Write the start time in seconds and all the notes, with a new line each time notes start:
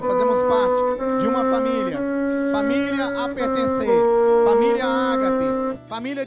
0.00 B3
0.97 C4
1.92 C#4
3.38 C4
3.85 A#3
4.79 C4